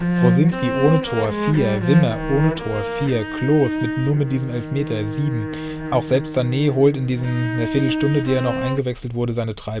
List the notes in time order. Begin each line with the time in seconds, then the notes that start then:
0.00 F3
0.52 C4
1.03 A#3
1.28 G#3
1.56 G3
1.81 F3
2.07 D#3
2.57 A#3
3.09 D#4
4.15 D#3
7.23 D#4
8.25 C4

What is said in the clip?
Brosinski ohne Tor 4, Wimmer ohne Tor 4, Klos mit, nur mit diesem Elfmeter 7. Auch selbst Sané holt in diesen der Viertelstunde, die er noch eingewechselt wurde, seine drei